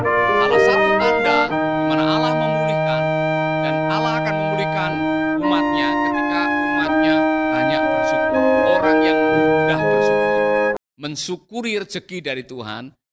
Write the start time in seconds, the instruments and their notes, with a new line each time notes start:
0.00 tuba A#3, trombone F4, horn A#4, trumpet D5
0.27 tuba G#3
0.48 tuba G3, trombone A#3, trumpet D#5
0.77 trombone D#4
0.99 tuba A#3, trumpet F5
1.23 trombone D4
1.48 tuba D#3, trombone D#4, trumpet G5
4.92 tuba D#4
5.38 tuba D4, trombone F4, trumpet A#5
6.13 trumpet G#5
6.83 trombone D#4, tuba D#4, trumpet G5
7.82 tuba C#4
8.32 tuba C4, horn C5, trumpet G#5
8.57 tuba C#4
8.81 tuba D#4, horn A#4, trumpet G5
9.32 tuba D#3
9.77 tuba G#3, horn C5, trumpet G#5